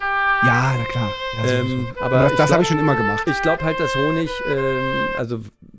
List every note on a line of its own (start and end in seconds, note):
0.00 0.62 G4
0.62 1.93 C5
1.96 2.60 B4
2.60 3.25 A4
3.25 3.58 G4
3.58 4.23 C5
4.25 4.56 B4
4.56 5.21 C5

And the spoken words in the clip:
Ja, na klar. Ja, Ähm, aber das das habe ich schon immer gemacht. Ich glaube halt, dass Honig, ähm, also